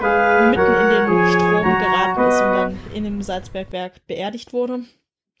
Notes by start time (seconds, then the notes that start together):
0.00 G#3 G#4 B4 F5
0.54 F#3 A#4 C#5 F#5
1.07 F3 G#4 G#5
1.62 F#3 F#4 A#5
2.15 B3 B4 D#5